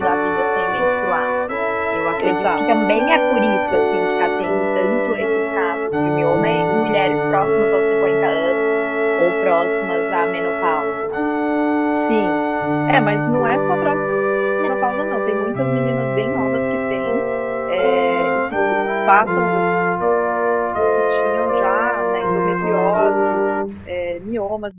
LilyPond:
<<
  \new Staff \with { instrumentName = "trumpet" } { \time 4/4 \tempo 4 = 81 d''2 e''4 fis''4 | g''4 fis''4 e''2 | fis''2 e''2~ | e''2. fis''4~ |
fis''2 d''2~ | d''4 e''2. | f''4 g''4 f''4 d''4 | dis''4 d''4 c''4 ais'4 | }
  \new Staff \with { instrumentName = "horn" } { \time 4/4 a'4 b'4 a'2 | b'4 fis'4 b'4 a'4~ | a'1~ | a'1~ |
a'2 b'2~ | b'4 c''2.~ | c''4 ais'4 a'4 ais'4 | c''4. ais'4 a'8 g'4 | }
  \new Staff \with { instrumentName = "trombone" } { \time 4/4 fis'2 e'4 d'4~ | d'2. cis'4 | d'2 cis'2~ | cis'2. d'4~ |
d'2. g'4~ | g'1 | c'4 d'8 e'8 f'2~ | f'2~ f'8 dis'8 d'4 | }
  \new Staff \with { instrumentName = "tuba" } { \time 4/4 d'8 cis'8 b4 cis'4 d'4 | b4 a4 g4 a4 | d8 e8 fis8 d8 a2~ | a2. d'4~ |
d'4 d4 g2~ | g4 c4 c'4 ais4 | a4 g4 f4 ais4 | a4 ais4 f4 g4 | }
>>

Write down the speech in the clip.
da vida sem menstruar. Eu acredito Exato. que também é por isso, assim, que está tendo tanto esses casos de mioma em mulheres próximas aos 50 anos ou próximas à menopausa. Sim. É, mas não é só próxima à menopausa, não. Tem muitas meninas bem novas que têm é, e que passam, eu, que tinham já né, endometriose, é, miomas